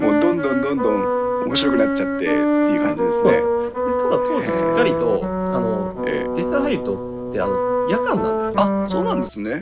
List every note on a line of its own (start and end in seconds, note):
0.00 0.36 D4
0.36 0.73 C#4
0.76 1.48 B3
1.48 2.22 C#4
2.25 2.96 D4
2.96 3.70 A#3
3.73 4.44 B3
4.44 5.18 E3
5.20 5.94 F#3
5.94 7.39 B2
7.39 8.13 B3
8.15 8.52 A3
8.54 8.89 G3
8.89 9.26 F#3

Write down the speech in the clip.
もうどんどんどんどん面白くなっちゃってっていう感じですねでただ当時しっかりとあのええデジタルハリウッドってあの夜間なんですね。あそうなんですね。